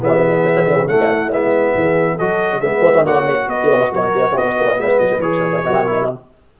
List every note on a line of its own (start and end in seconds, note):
0.00 0.87 E3
0.00 0.88 B3
0.00 0.89 G#4
0.00 0.87 E5
0.87 1.29 A3
0.87 1.31 A3
0.87 1.75 E4
0.87 1.31 F#5
1.29 1.73 G#3
1.29 2.18 B3
1.29 2.18 E5
1.74 2.17 E3
1.74 2.13 G#4
2.13 2.56 A4
2.13 2.60 D#5
2.19 2.62 F#3
2.19 2.62 F#4
2.60 3.03 G#3
2.60 3.05 B3
2.60 3.04 B4
2.60 3.04 E5
3.03 3.46 A#3
3.03 4.75 F#4
3.03 3.48 C#5
3.03 3.48 F#5
3.47 3.91 B3
3.47 3.91 B4
3.47 3.92 D#5
3.91 4.35 F#3
3.91 4.34 A#4
3.91 4.37 C#5
4.35 4.57 B3
4.35 5.65 B4
4.35 4.80 D#5
4.57 4.77 A#3
4.75 4.99 G#3
4.75 5.18 B3
4.75 4.98 E5
4.98 5.18 F#3
4.98 5.20 D#5
5.18 5.62 E3
5.18 5.65 G#4
5.18 6.08 C#5
5.65 6.08 F#3
5.65 5.86 F#4
5.65 6.08 A#4
5.86 6.08 E4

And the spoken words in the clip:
paljon, niin ehkä sitä mieluummin käyttääkin sitten. Toki kun kotona on, niin ilmastointia ja tuollaista tulee myös kysymyksenä, että aika lämmin on,